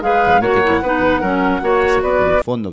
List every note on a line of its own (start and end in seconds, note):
0.00 0.40 G#3
0.00 0.41 G#4
0.00 0.41 B4
0.00 0.41 F5
0.40 0.80 A#3
0.40 0.61 F#4
0.40 0.81 C#5
0.40 2.01 F#5
0.63 0.83 E4
0.82 1.21 B3
0.82 1.22 D#4
0.82 1.21 B4
1.21 1.61 F#3
1.21 1.61 C#4
1.21 1.61 A#4
1.61 2.02 A#3
1.61 2.41 F#4
1.61 2.02 C#5
2.02 2.42 B3
2.02 2.42 B4
2.02 2.42 D5